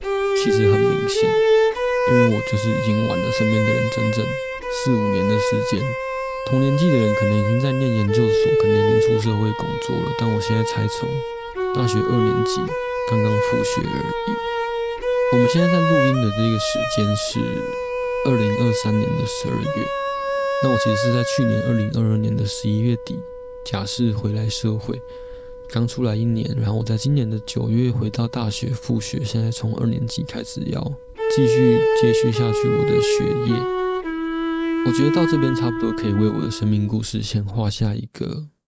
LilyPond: \new Staff \with { instrumentName = "violin" } { \time 4/4 \tempo 4 = 52 g'4 a'8 b'8 c''2 | b'4 c''2 a'4 | ais'2 fis'4 b'4 | ais'4 b'8 cis''8 dis''4 b'4~ |
b'4 cis''2 b'4~ | b'1~ | b'2. a'4 | gis'4 fis'8 e'2~ e'8 | }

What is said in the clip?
其实很明显。因为我就是已经晚了身边的人整整四五年的时间，同年纪的人可能已经在念研究所，可能已经出社会工作了，但我现在才从大学二年级刚刚复学而已。我们现在在录音的这个时间是二零二三年的十二月，那我其实是在去年二零二二年的十一月底假释回来社会，刚出来一年，然后我在今年的九月回到大学复学，现在从二年级开始要。继续接续下去我的学业，我觉得到这边差不多可以为我的生命故事先画下一个